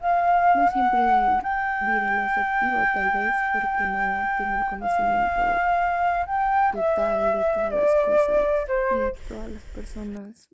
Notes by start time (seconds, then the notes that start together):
0.00 F5
0.69 F#5
1.42 G5
4.80 F5
6.26 G5
6.74 E5
7.70 D5
8.67 C5